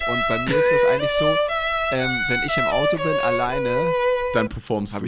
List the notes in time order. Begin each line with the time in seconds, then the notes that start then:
0.00 E5
0.49 B4
0.99 D5
1.48 E5
1.98 F#5
2.48 E5
2.71 D5
2.97 C#5
3.49 B4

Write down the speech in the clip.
Und bei mir ist das eigentlich so, ähm, wenn ich im Auto bin, alleine, Dann performst habe du.